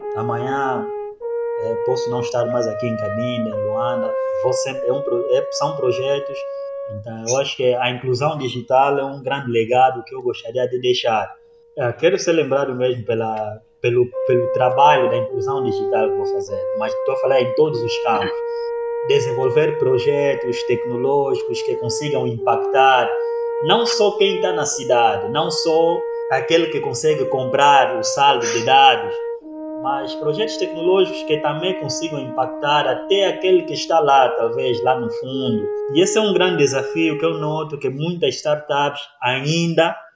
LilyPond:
\new Staff \with { instrumentName = "horn" } { \time 4/4 \tempo 4 = 51 gis'4 ais'4 dis''4 c''4 | cis''2 ais'2~ | ais'1 | c''4 g'4 c''4 ais'4~ |
ais'2 a'4 g'8 ais'8~ | ais'8 a'8 ais'2 c''4 | ais'4 dis'2.~ | dis'4 ais'4 gis'2 | }